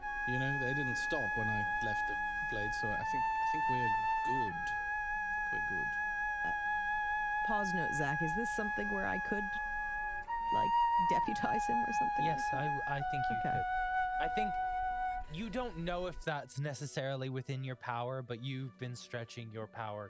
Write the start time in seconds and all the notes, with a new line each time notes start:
0.00 G#5
3.00 A5
4.49 G#5
10.27 A#5
11.25 G#5
12.98 F#5